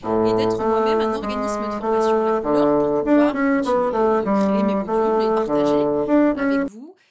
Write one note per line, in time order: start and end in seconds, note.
0.03 0.58 A2
0.58 1.18 A3
1.21 1.81 G#3
1.81 2.41 A3
2.42 3.03 D3
3.04 3.32 D4
3.32 3.63 C#4
3.64 3.92 B3
3.92 4.22 A3
4.24 4.85 G3
4.86 5.46 A3
5.46 6.06 D3
6.06 6.35 D4
6.35 6.65 C#4